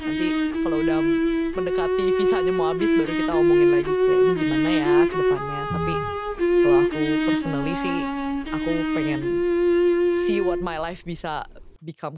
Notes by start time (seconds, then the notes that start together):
0.00 D#4
0.54 E4
1.53 F#4
2.79 E4
3.06 D#4
3.31 F4
3.85 F#4
4.36 D#4
4.84 F4
5.11 F#4
5.35 G#4
6.38 F4
6.91 D#4
7.41 C#4
8.46 D#4
9.21 F4